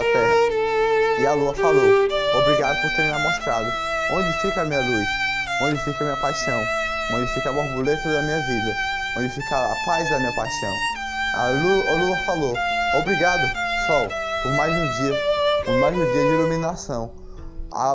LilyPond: \new Staff \with { instrumentName = "violin" } { \time 4/4 \tempo 4 = 115 ais'4 a'2 g'4 | d''4 g''4 f''8 e''4.~ | e''4 g''4. f''8 e''4~ | e''2. g''4~ |
g''2 a''2 | ais''4 g''2. | f''4 g''4 f''4 e''4~ | e''4 d''4 c''8 b'4. | }